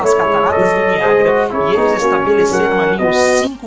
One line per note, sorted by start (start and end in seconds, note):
0.00 0.24 A3
0.00 0.50 E4
0.00 0.99 C#5
0.00 0.51 C#5
0.24 0.49 G#3
0.50 1.04 F#3
0.50 1.00 A4
0.50 1.50 D#5
1.00 1.52 G#3
1.00 1.25 G#4
1.00 1.51 C5
1.25 1.50 F#4
1.50 1.77 C#4
1.50 1.74 E4
1.50 2.01 G#4
1.50 2.51 C#5
1.76 1.99 B3
1.76 2.00 D#4
1.99 2.24 A#3
1.99 2.99 C#4
1.99 2.25 F#4
2.24 2.49 G#3
2.24 2.50 G#4
2.50 2.99 F#3
2.50 2.99 A#4
2.50 2.98 F#5
2.98 3.47 B3
2.98 3.47 F#4
2.98 3.47 D#5